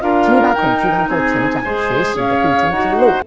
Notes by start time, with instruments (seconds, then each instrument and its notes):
0.00 bassoon D4, clarinet F4, oboe A#4, flute F5
0.54 bassoon D#4, clarinet D#4, flute G5
1.07 bassoon C4, oboe G#4, flute G#5
1.64 bassoon G#3, clarinet G#4, oboe C5
2.14 bassoon C#4, oboe C#5, flute F5
2.70 bassoon D#4, clarinet F#4, flute F#5
2.97 oboe C5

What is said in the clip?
请你把恐惧看作成长、学习的必经之路。